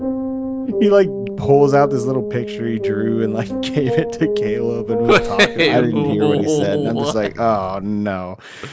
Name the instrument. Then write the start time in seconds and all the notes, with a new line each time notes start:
tuba
0.00 C4
0.71 G3
1.40 G#3
2.78 G3
3.49 C4
3.86 A#3
4.19 G#3
4.88 A#3
5.58 D#3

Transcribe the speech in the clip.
He like pulls out this little picture he drew and like gave it to Caleb and was talking. I didn't hear what he said. And I'm just like, oh no.